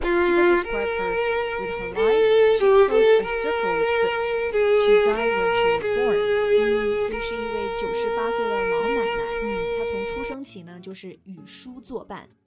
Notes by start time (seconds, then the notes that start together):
0.03 F4
0.64 A#4
1.95 A4
2.60 G4
2.90 A4
3.23 A#4
4.52 G#4
5.15 A#4
5.81 G#4
7.11 A#4